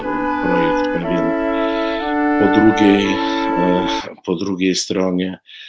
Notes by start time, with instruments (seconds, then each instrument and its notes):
0.00 bassoon B3, clarinet D4, oboe B4, flute G#5
0.99 bassoon C#4, clarinet E4, oboe A4, flute E5
1.99 bassoon D4, clarinet D4, flute F#5
3.01 bassoon C#4, clarinet E4, flute A5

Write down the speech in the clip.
projekt pewien po drugiej, po drugiej stronie,